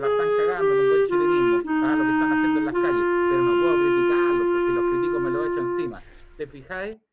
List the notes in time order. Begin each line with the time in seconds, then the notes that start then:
0.00 G#4
0.57 G4
1.08 F4
1.63 D#4
2.71 F4